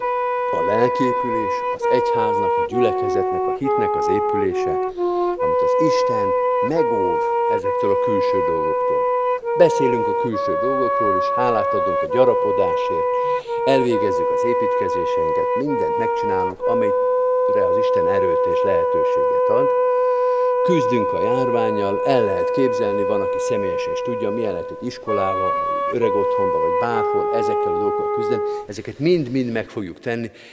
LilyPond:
\new Staff \with { instrumentName = "saxophone" } { \time 4/4 \tempo 4 = 67 b'2 ais'4 fis'4 | gis'4 fis'8 f'8 b'4. ais'8~ | ais'8 b'2 ais'4 cis''8~ | cis''4. b'4. ais'8 b'8~ |
b'4. ais'4 b'4.~ | b'1~ | b'1 | cis''4 b'4 gis'2 | }